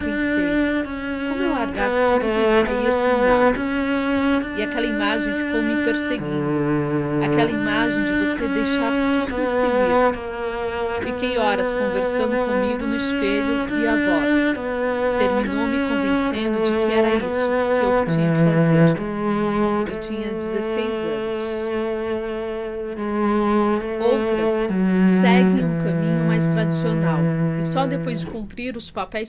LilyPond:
\new Staff \with { instrumentName = "cello" } { \time 4/4 \tempo 4 = 68 d'4 cis'4 b8 a8 b4 | cis'4 d'2 d4~ | d8 d'4 cis'4 b4 ais8~ | ais8 b2 cis'4 d'8~ |
d'8 b4 cis'4 a4 b8~ | b8 e4 gis4 a4.~ | a2 gis4 a4 | fis4 e2. | }